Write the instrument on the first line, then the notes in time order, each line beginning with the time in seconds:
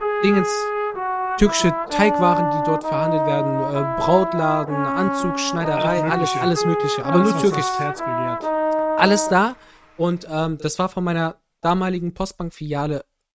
trombone
0.00 G#4
0.94 F#4
1.41 E4
1.89 D4
2.82 D#4
3.73 E4
4.67 C#4
5.63 D#4
6.10 F#4
6.55 G#4
7.03 C#4
7.50 F#4
7.97 E4
8.42 D#4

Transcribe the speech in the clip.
Dingens, türkische Teigwaren, die dort verhandelt werden, äh, Brautladen, Anzug, Schneiderei, alles, Mögliche. alles Mögliche, aber Alles, nur was türkisch. Das Herz begehrt. Alles da und ähm, das war von meiner damaligen Postbank-Filiale